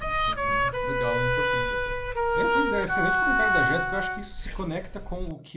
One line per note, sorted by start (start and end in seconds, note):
0.00 0.36 D#5
0.36 0.71 C#5
0.72 2.15 B4
2.15 2.86 A#4
2.87 4.30 F#4